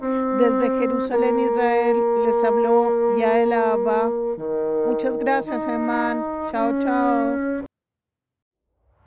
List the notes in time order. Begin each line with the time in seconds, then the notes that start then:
0.00 C4
1.11 A#3
4.36 D#3
5.45 D#4
6.53 C#4